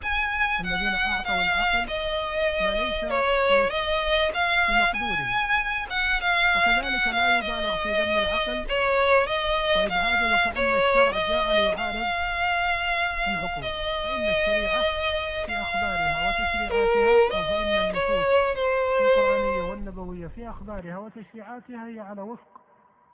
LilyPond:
\new Staff \with { instrumentName = "violin" } { \time 4/4 \tempo 4 = 97 gis''4 fis''4 f''4 dis''4~ | dis''4 cis''4 dis''4 f''4 | gis''4. fis''8 f''4 fis''8 f''8 | dis''2 cis''4 dis''4 |
f''4 cis''4 dis''4 f''4~ | f''2 dis''2~ | dis''4 f''2 ais'4 | dis''4 cis''4 c''2 | }